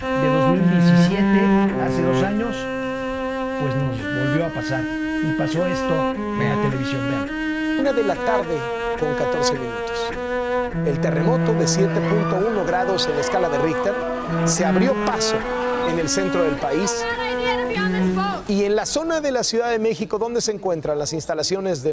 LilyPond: \new Staff \with { instrumentName = "cello" } { \time 4/4 \tempo 4 = 105 c'4 f4 g4 c4 | c'2. d'8. dis'16~ | dis'4.~ dis'16 c'4 gis4 cis'16~ | cis'8. dis'4 cis'8 b8 ais4 b16~ |
b8. ais4 b4 e4~ e16~ | e4.~ e16 b2~ b16~ | b4 e8 fis8 gis8 a8 b4 | cis'4 ais4 b4 fis4 | }